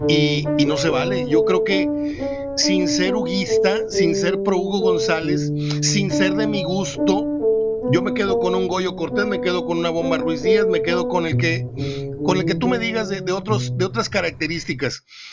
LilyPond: \new Staff \with { instrumentName = "tuba" } { \time 4/4 \tempo 4 = 138 d4 d'8 cis'8 b4 a4 | d'4 cis'4 d'4 b4 | a4 g2 a4 | d2 d'4 cis'4 |
d'4 a4 b4 ais4 | fis4 b2 c'8 b8 | a4 b4 b,4 cis4 | d8 e8 fis2 b,4 | }